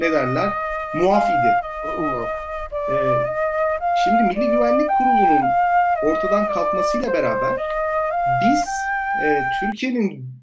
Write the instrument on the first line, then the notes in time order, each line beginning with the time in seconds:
flute
0.00 D#5
1.12 F5
1.61 D#5
2.71 D5
3.24 D#5
3.79 F5
4.35 D5
4.88 G5
5.42 F5
5.95 D#5
6.47 D5
7.06 C5
7.57 D#5
8.10 F5
8.65 G5